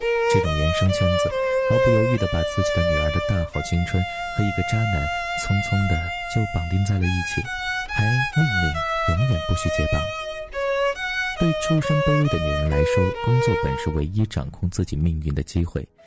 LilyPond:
\new Staff \with { instrumentName = "violin" } { \time 4/4 \tempo 4 = 137 ais'4 dis''4 d''4 c''4~ | c''4 d''2. | f''1~ | f''1 |
gis''4 fis''4 gis''4 fis''4 | e''4 dis''2. | cis''4 fis''4 dis''4 cis''4 | dis''4 b'4 ais'2 | }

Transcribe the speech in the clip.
这种原生圈子，毫不犹豫的把自己的女儿的大好青春和一个渣男匆匆的就绑定在了一起，还命令永远不许解绑。对出身卑微的女人来说，工作本是唯一掌控自己命运的机会。